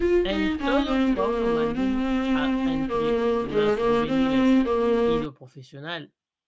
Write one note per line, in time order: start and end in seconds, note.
0.00 0.29 F4
0.30 0.59 D#4
0.60 0.86 C#4
0.86 1.15 C4
1.17 1.75 A#3
1.75 2.89 C4
2.89 3.47 A#3
3.51 3.77 G#3
3.77 4.06 A#3
4.07 4.65 C4
4.65 5.23 A#3